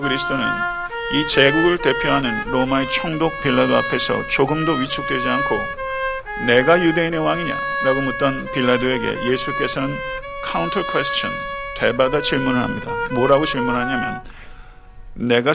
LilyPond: \new Staff \with { instrumentName = "oboe" } { \time 4/4 \tempo 4 = 135 f'2 ais'4 a'4 | ais'4 gis'8 ais'8 c''4 cis''4~ | cis''2 dis''4 cis''4~ | cis''4 c''4 gis'2 |
cis''2. c''4 | ais'8 c''8 cis''4 c''4 cis''4~ | cis''2. b'4~ | b'4 ais'8 b'8 cis''8 ais'8 fis'4 | }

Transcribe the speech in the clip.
그리스도는 이 제국을 대표하는 로마의 총독 빌라도 앞에서 조금도 위축되지 않고 내가 유대인의 왕이냐라고 묻던 빌라도에게 예수께서는 counter question 되받아 질문을 합니다. 뭐라고 질문하냐면 내가